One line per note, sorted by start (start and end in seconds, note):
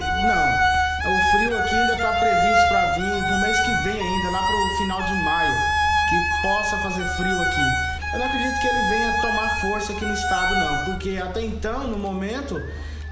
0.00 1.00 F#5
1.00 1.50 G#5
1.50 1.98 F#5
1.98 2.98 F5
2.98 3.98 F#5
4.00 4.99 A#5
4.99 6.99 G#5
6.99 7.99 F#5
8.00 10.00 G#5
10.00 11.00 F#5